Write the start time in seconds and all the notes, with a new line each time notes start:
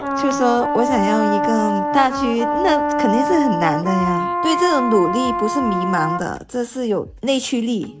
0.00 C#4
0.61 D4
2.07 C#4
2.38 D4
3.84 F4